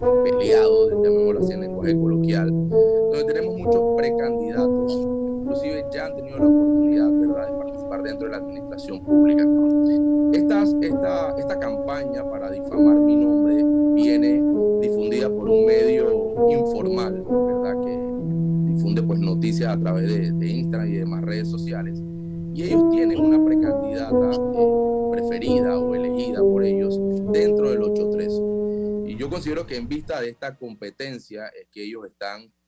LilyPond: \new Staff \with { instrumentName = "tuba" } { \time 4/4 \tempo 4 = 66 b8 a8 gis8 fis8 e4 a4 | ais4 b4 cis'4 d'4 | cis'2 d'2 | cis'2 d'2 |
gis4 a4 ais8 fis8 b4 | e1~ | e4 e'8 dis'8 cis'8 b8 ais4 | b4 g4 gis2 | }